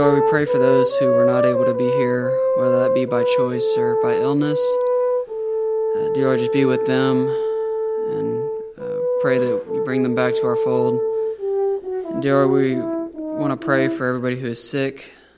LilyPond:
\new Staff \with { instrumentName = "horn" } { \time 4/4 \tempo 4 = 137 a'4 b'4 cis''4 d''8 c''8 | b'4 c''2 b'4 | a'2 b'2 | a'1~ |
a'1 | b'2 a'8 gis'8 a'4~ | a'2 g'4 fis'8 e'8 | fis'4 e'4 dis'4 e'4 | }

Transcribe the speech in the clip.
Lord, we pray for those who were not able to be here, whether that be by choice or by illness. Uh, dear Lord, just be with them and uh, pray that you bring them back to our fold. And dear Lord, we want to pray for everybody who is sick